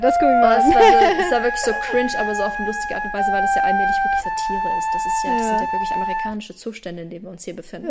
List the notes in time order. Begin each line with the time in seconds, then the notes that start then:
0.00 F5
0.54 G5
1.08 G#5
3.16 G5
4.22 A5